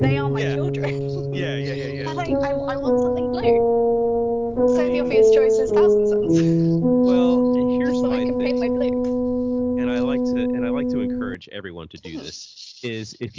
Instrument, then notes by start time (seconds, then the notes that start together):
tuba
0.00 C#3
2.28 C#4
2.85 B3
3.42 A#3
4.56 B3
5.11 A3
5.68 G#3
6.25 E3
6.81 B3